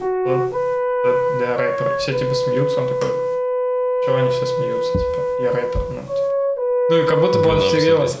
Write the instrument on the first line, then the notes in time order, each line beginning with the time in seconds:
horn
0.00 F#4
0.51 B4
1.55 C#5
2.11 B4
6.06 C#5
6.56 B4